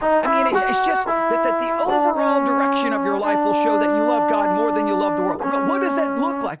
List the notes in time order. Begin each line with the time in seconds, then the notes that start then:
0.01 D#4
0.25 E4
0.54 F#4
1.07 E4
1.89 D4
2.14 C#4
3.22 D4
5.42 C#4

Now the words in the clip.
I mean, it's just that, that the overall direction of your life will show that you love God more than you love the world. What does that look like?